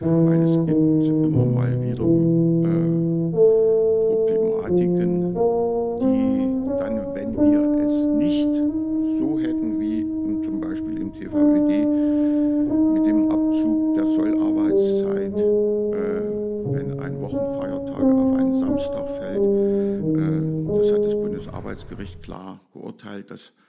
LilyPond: \new Staff \with { instrumentName = "tuba" } { \time 4/4 \tempo 4 = 90 e4 dis4 b,4 e4~ | e4 a2 f4 | ais4 c'4 cis'4 d'4~ | d'4 dis'2.~ |
dis'4 d'2 dis'4~ | dis'2 g4 gis4~ | gis4 cis4 cis'4 c'4 | cis'4 g4 dis4 gis4 | }